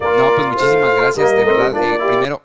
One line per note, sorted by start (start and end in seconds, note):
0.00 0.57 A#3
0.00 1.17 F4
0.00 0.55 A#4
0.00 0.56 D5
0.55 1.15 A3
0.55 1.12 C5
0.55 1.15 F5
1.14 1.42 G3
1.14 1.46 A#3
1.14 1.71 A#4
1.14 1.73 D#5
1.42 1.57 A3
1.42 1.72 C4
1.58 1.71 G3
1.71 2.25 A#3
1.71 1.98 D4
1.71 2.01 F4
1.71 2.25 D5
1.98 2.25 E4
1.98 2.25 G4